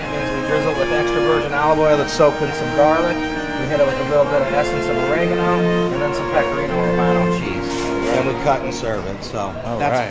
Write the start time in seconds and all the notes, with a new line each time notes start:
0.00 C4 D#4 C5 G#5
0.74 A#3 F4 D5
1.45 D#4 A#4 G5
2.21 D#3
2.95 D#4
3.33 D4
3.70 C4 C5
4.07 A#3
4.45 A3 F4 F5
5.15 F3 A4 D#5
5.93 A#3 A#4 C#5
6.65 F3 A4 C5
7.39 A#2 C#4 F4 A#4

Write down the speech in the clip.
It means we drizzle it with extra virgin olive oil that's soaked in some garlic. We hit it with a little bit of essence of oregano and then some pecorino romano cheese. Then we cut and serve it. So All that's right.